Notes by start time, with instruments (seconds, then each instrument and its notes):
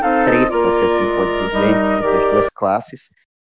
0.00 bassoon C4, clarinet D#4, oboe A4, flute F5
0.26 flute D#5
0.47 bassoon A#3, clarinet F4, oboe A#4, flute D5
1.00 bassoon G#3
1.51 bassoon G3, clarinet D#4, flute D#5
2.01 bassoon D#3, clarinet G4, flute D5